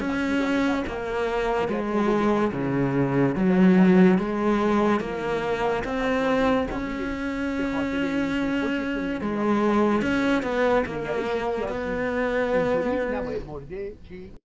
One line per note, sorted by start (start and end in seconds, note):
0.00 0.83 C#4
0.87 1.68 A#3
1.68 2.51 G#3
2.52 3.35 C#3
3.35 4.18 F#3
4.18 5.00 G#3
5.00 5.83 A#3
5.84 6.67 C4
6.70 9.20 C#4
9.20 10.02 G#3
10.02 10.42 C#4
10.42 10.84 B3
10.86 11.68 A#3
11.68 13.34 B3